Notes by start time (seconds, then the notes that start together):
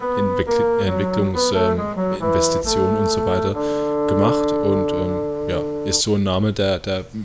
0.00 B3
0.46 A#3
0.85 F#3
1.33 B3
1.53 A3
1.76 G#3
1.95 F#3
2.19 E3
2.64 A3
3.53 D3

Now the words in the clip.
Entwickl Entwicklungsinvestitionen und so weiter gemacht und ähm, ja, ist so ein Name, der, der,